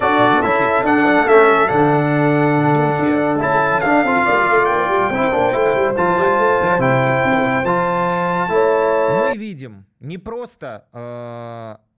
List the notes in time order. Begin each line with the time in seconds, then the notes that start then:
0.00 D4 F#4 A4 D5
0.41 C#4 E4 E5
0.83 D4 F#5
1.27 A3 C#4 E5
1.68 D3 D4 F#5
2.98 D4
3.39 C#4 E4 A5
3.80 D4 F5
4.03 C4 F4
4.25 A#3 D5
4.48 A3
4.65 A#3 G5
4.88 G3
5.09 C4 E4 C5
5.31 A#3 D4
5.52 A3 E4
5.75 G3
5.96 F3 F4 A5
6.17 G3
6.38 A3
6.60 F3
6.78 C3 E4 G5
7.24 C4
7.63 F3 F4 A5
8.48 A3 E4 C#5